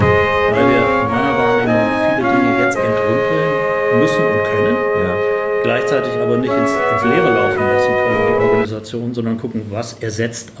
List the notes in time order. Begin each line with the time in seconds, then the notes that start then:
0.00 G#3 G#4 C5 D#5
0.53 C#4 C#5 F5
0.80 C4
1.07 A#3 A#4 F#5
1.64 C4 D#4 D#5 G#5
2.18 C#4 F4 C#5 F5
2.46 F#4
2.73 G#3 G#4 C5 D#5
6.44 C#4 C#5 E5
6.75 B3
6.99 A#3 F#4 F#5
7.54 B3 B4 D#5
8.10 A#3 G#4
8.38 G#3 E5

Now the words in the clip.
Mhm. Weil wir in meiner Wahrnehmung viele Dinge jetzt entrümpeln müssen und können. Ja gleichzeitig aber nicht ins, ins Leere laufen lassen können, die Organisation, sondern gucken, was ersetzt